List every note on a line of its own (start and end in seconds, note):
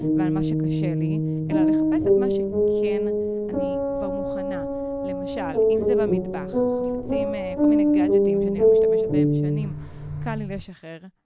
0.00 1.50 D#3
1.50 2.00 D#4
2.04 2.51 G3
2.51 3.52 G#3
3.52 5.53 C#4
5.53 5.79 A3
5.80 6.05 G#3
6.09 6.52 F#3
6.52 7.03 B3
7.08 7.57 C#4
7.57 8.07 D4
8.07 8.57 G3
8.58 9.08 A3
9.09 9.59 D3